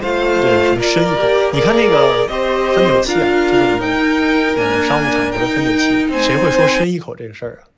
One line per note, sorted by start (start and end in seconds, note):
0.00 0.76 A3
0.00 1.17 F4
0.00 0.76 C5
0.00 0.78 F5
0.76 2.28 A#3
0.76 1.53 A#4
0.76 1.51 D5
1.17 1.52 G4
1.51 2.28 G#4
1.51 2.27 A#4
1.51 2.28 D5
2.27 3.04 C4
2.27 3.05 G4
2.27 3.06 C5
2.27 3.03 D#5
3.05 3.78 D4
3.05 3.79 F4
3.05 6.10 A#4
3.05 3.80 F5
3.78 4.54 D#4
3.78 4.55 D#4
3.78 4.56 G5
4.56 5.32 A#3
4.56 5.34 D4
4.56 5.31 G#5
5.31 6.84 D#4
5.31 6.08 D#4
5.31 6.07 G5
6.08 6.84 C4
6.08 6.84 C5
6.08 6.84 G#5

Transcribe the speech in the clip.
哎，对，什么深一口？你看那个分酒器啊，就是我们呃商务场合的分酒器，谁会说深一口这个事儿啊？